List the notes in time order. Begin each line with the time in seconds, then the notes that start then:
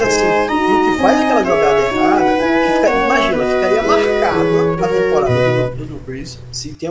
0.00 G#3 D#4 C5 G#5
0.48 D#4 F#4 D#5 A#5
0.98 C4 D#4 G#5
1.44 C#4 G#4 C#5 E5
1.89 D#4 F#4 F#5
2.16 B4
2.38 E4 G#5
2.63 D#4
2.86 A#3 C#4 C#5 F#5
3.13 E5
3.31 B3 F#4 B4 D#5
3.79 G#3 E4 E5
4.03 F#4 D#5
4.28 E3 G#4 C#5
4.76 F#3 F#4 A#4
5.23 B2 B4 D#5